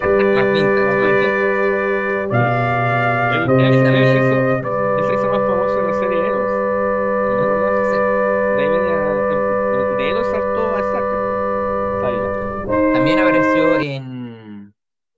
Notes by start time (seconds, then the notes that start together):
0.00 G3 G4 B4 D5
2.29 B2 D5 F5
3.46 C3 C5 D#5
4.61 G3 B4 D5
12.66 D#4 C5